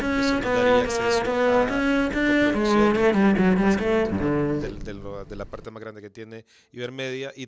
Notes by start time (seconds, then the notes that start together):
0.00 C#4
0.43 B3
0.84 A#3
1.25 B3
1.68 C#4
2.13 D4
2.53 G#3
2.95 A3
3.14 G3
3.37 F#3
3.56 G3
3.79 A3
4.11 G2
4.20 D3